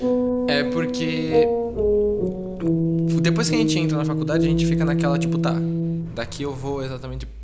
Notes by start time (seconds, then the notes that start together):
0.00 B3
1.31 A#3
1.75 G#3
2.19 F#3
2.60 E3
3.46 D#3
4.30 E3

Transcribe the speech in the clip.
é porque depois que a gente entra na faculdade, a gente fica naquela tipo, tá, daqui eu vou exatamente